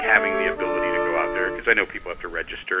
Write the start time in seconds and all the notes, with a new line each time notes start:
0.00 A3 A4 C#5 E5
0.30 G4
0.53 D3 F4 A4 D5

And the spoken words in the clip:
having the ability to go out there, because I know people have to register